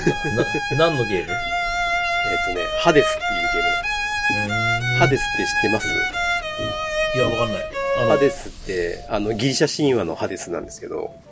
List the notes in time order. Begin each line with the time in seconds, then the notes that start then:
0.00 G#5
1.27 F5
2.55 D#5
3.20 F5
3.83 G#5
4.48 F5
4.80 F#5
5.15 G#5
5.79 F#5
6.13 F5
6.41 D#5
7.72 C#5